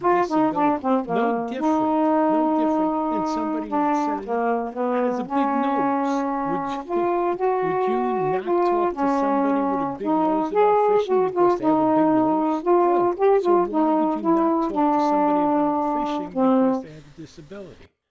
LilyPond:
\new Staff \with { instrumentName = "saxophone" } { \time 4/4 \tempo 4 = 114 f'8 dis'8 d'8 c'8 ais4 dis'4~ | dis'2. d'4 | ais4 b4 cis'2~ | cis'4 f'4 fis'2 |
f'4 cis'2 dis'4 | gis'4 fis'8 f'8 dis'2 | f'4 g'8 f'8 dis'4 e'4 | d'2. c'4 | }